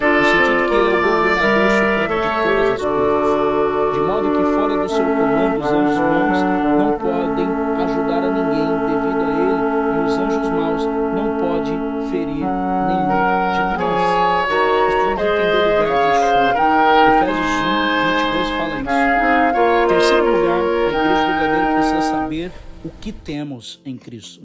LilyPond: <<
  \new Staff \with { instrumentName = "flute" } { \time 4/4 \tempo 4 = 86 d''2 e''2 | d''2. e''4 | fis''2 e''2~ | e''1~ |
e''4.~ e''16 fis''2 gis''16~ | gis''8. ais''4 dis''4 f''4 g''16~ | g''8. gis''2~ gis''16 f''4~ | f''8 dis''8 cis''4 g''2 | }
  \new Staff \with { instrumentName = "oboe" } { \time 4/4 a'4 d''2 cis''4 | a'1~ | a'1~ | a'1~ |
a'2~ a'8. ais'4 cis''16~ | cis''4.~ cis''16 c''4 cis''8 c''8 ais'16~ | ais'8. c''2~ c''16 gis'4 | cis''8 c''8 ais'2. | }
  \new Staff \with { instrumentName = "clarinet" } { \time 4/4 f'2 ais'4 a'8 g'8 | fis'2. cis'4 | d'2 cis'2~ | cis'1~ |
cis'2.~ cis'8. gis'16~ | gis'8. fis'4 gis'2 dis'16~ | dis'2. cis'8 dis'8 | f'2 dis'2 | }
  \new Staff \with { instrumentName = "bassoon" } { \time 4/4 d'8 c'8 ais8 a8 g4 a4 | d2 d'4 a4 | d8 e8 fis8 d8 a2~ | a1~ |
a4.~ a16 fis2 f16~ | f8. dis4 gis4 cis4 dis16~ | dis8. gis2~ gis16 cis'8 c'8 | ais2 dis4 dis'4 | }
>>